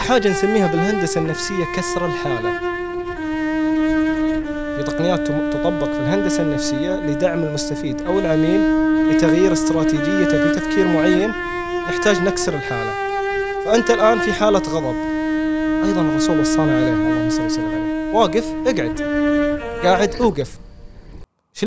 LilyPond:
\new Staff \with { instrumentName = "cello" } { \time 4/4 \tempo 4 = 95 g'2 f'2~ | f'4 dis'2 d'4~ | d'1~ | d'8. dis'2. d'16~ |
d'8. dis'4 f'2 g'16~ | g'4.~ g'16 f'4 dis'4~ dis'16~ | dis'1~ | dis'2 d'4 ais4 | }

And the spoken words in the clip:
حاجة نسميها بالهندسة النفسية كسر الحالة. في تقنيات تطبق في الهندسة النفسية لدعم المستفيد أو العميل لتغيير استراتيجيته في تفكير معين نحتاج نكسر الحالة. فأنت الآن في حالة غضب. أيضا الرسول وصانا عليها اللهم صل وسلم عليه. واقف اقعد. قاعد أوقف. شو